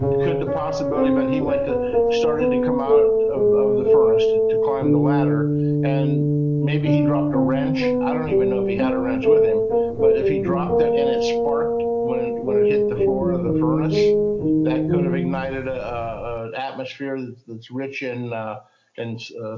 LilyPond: \new Staff \with { instrumentName = "tuba" } { \time 4/4 \tempo 4 = 125 cis4 cis'4 c'4 cis'8 b8 | ais4 b4 a4 gis4 | a2 d2~ | d2~ d16 d'4 c'8.~ |
c'16 b4 g4 c'4 a8.~ | a16 ais8 a8 g8 f8 ais4.~ ais16~ | ais2 gis4 g8 f8 | dis4 gis4 dis4 f4 | }